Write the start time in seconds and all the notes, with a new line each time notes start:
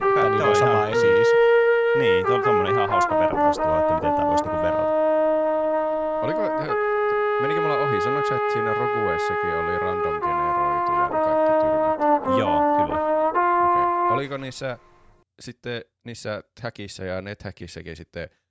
0.00 G4
0.43 G#4
0.91 A#4
2.24 G4
2.43 G#4
2.66 G4
2.91 F4
3.09 D#4
3.34 D4
3.58 D#4
4.02 D4
4.45 D#4
6.68 G#4
10.21 F4
11.12 D#4
11.98 D4
12.24 C4
12.44 D4
12.90 D#4
13.34 F4